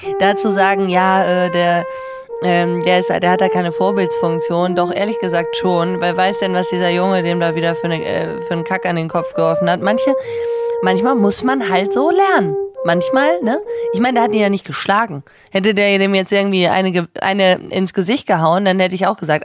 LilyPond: \new Staff \with { instrumentName = "horn" } { \time 4/4 \tempo 4 = 132 g'2 c''2~ | c''4 ais'2 a'4 | ais'2 f'4 ais'4~ | ais'1~ |
ais'1 | c''8 d''4 c''4 ais'4.~ | ais'4 gis'8 g'2~ g'8 | c''4. ais'16 gis'16 ais'4 gis'4 | }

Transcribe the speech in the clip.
dazu sagen, ja, äh, der, ähm, der, ist, der hat da keine Vorbildsfunktion. Doch ehrlich gesagt schon, weil weiß denn, was dieser Junge dem da wieder für, eine, äh, für einen Kack an den Kopf geworfen hat. Manche, manchmal muss man halt so lernen. Manchmal, ne? Ich meine, der hat ihn ja nicht geschlagen. Hätte der dem jetzt irgendwie eine, eine ins Gesicht gehauen, dann hätte ich auch gesagt,